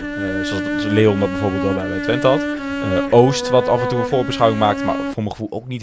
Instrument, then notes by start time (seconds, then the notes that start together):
cello
0.00 D4
1.04 C#4
1.80 D4
2.57 C#4
3.13 B3
4.11 C#4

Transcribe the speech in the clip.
Eh, zoals Leon dat bijvoorbeeld wel bij, bij Twente had. Eh, Oost, wat af en toe een voorbeschouwing maakte, maar voor mijn gevoel ook niet